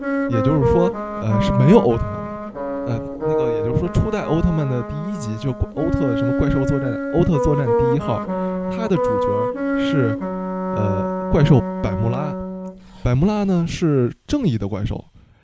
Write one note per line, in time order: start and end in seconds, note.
0.00 0.30 C#4
0.30 0.59 C4
0.59 0.91 A#3
0.92 1.24 G#3
1.28 1.87 G3
1.87 2.51 G#3
2.53 3.17 C#3
3.19 3.82 D#3
3.82 5.73 G#3
5.73 7.31 C#4
7.31 7.63 B3
7.64 7.96 A#3
7.98 8.26 G#3
8.26 8.90 F#3
8.93 9.53 B3
9.53 10.17 C#4
10.20 12.75 F#3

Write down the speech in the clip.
也就是说，呃，是没有奥特曼的，呃，那个也就是说，初代奥特曼的第一集就欧特什么怪兽作战，欧特作战第一号，它的主角是，呃，怪兽百慕拉，百慕拉呢是正义的怪兽。